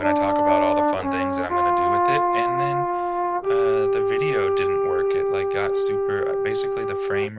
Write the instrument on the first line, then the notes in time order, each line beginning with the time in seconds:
trombone
0.00 D4
1.02 C#4
1.49 F4
3.43 G4